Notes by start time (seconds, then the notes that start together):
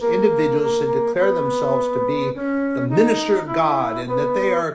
0.00 A#3
1.19 B3
2.34 C#4
2.89 D#4
3.46 E4
4.07 B3